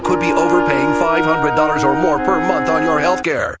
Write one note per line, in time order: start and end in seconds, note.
0.00 1.07 D4
0.00 1.07 F4
0.00 2.16 A#4
0.00 1.07 G#5
1.07 2.14 D#4
1.07 3.23 D#4
1.07 3.23 F#5
2.15 3.23 C4
2.15 3.23 G#4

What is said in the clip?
could be overpaying $500 or more per month on your health care.